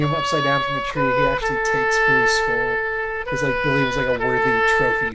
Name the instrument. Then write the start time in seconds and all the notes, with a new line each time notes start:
oboe
0.00 C#5
0.95 B4
1.41 A4
3.26 B4
4.19 A4